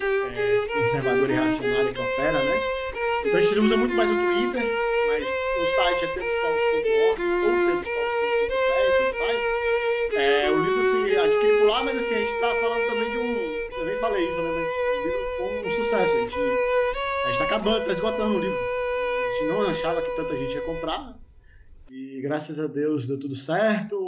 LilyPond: \new Staff \with { instrumentName = "violin" } { \time 4/4 \tempo 4 = 92 g'8 gis'8 ais'8 g'8 dis'8 gis'8 c''4~ | c''8 ais'8 gis'8 fis'8 f'4 ais'4 | c''4. ais'4 a'8 f'4 | ais'4 c''4 ais'4. gis'8 |
fis'4 gis'4 ais'2~ | ais'4 b'2. | ais'4 b'4 cis''4 b'4~ | b'1 | }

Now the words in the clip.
é, conservadora e reacionária que opera, né? Então a gente usa muito mais o Twitter, mas o site é tedospovos.org ou tedospovos.com.br, tanto faz. É, o livro se adquire por lá, mas assim, a gente está falando também de um. Eu nem falei isso, né? Mas o livro foi um sucesso. A gente a está acabando, está esgotando o livro. A gente não achava que tanta gente ia comprar. E graças a Deus deu tudo certo.